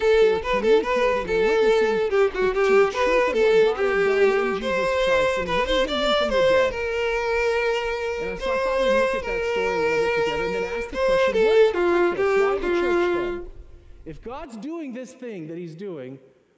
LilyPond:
\new Staff \with { instrumentName = "violin" } { \time 4/4 \tempo 4 = 143 a'4 b'8 a'8 b'4 a'4~ | a'4 g'8 fis'8 g'4 b'4 | a'4 g'2 c''4~ | c''4 b'8 c''8 d''4 c''4 |
ais'1 | c''2 ais'2~ | ais'2 c''4 a'4 | f'4 g'4 f'2 | }